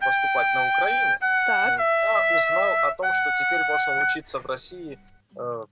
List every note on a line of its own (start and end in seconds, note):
0.00 1.19 G5
1.20 1.78 F#5
1.78 2.96 E5
3.01 4.20 F#5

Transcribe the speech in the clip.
поступать на Украине, Так. э, я узнал о том, что теперь можно учиться в России э,